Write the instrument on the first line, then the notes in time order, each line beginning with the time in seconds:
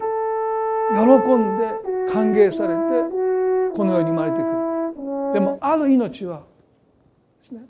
horn
0.00 A4
1.84 F#4
2.49 E4
3.09 F#4
3.70 E4
4.96 C#4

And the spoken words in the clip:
喜んで歓迎されてこの世に生まれてくる。でもある命は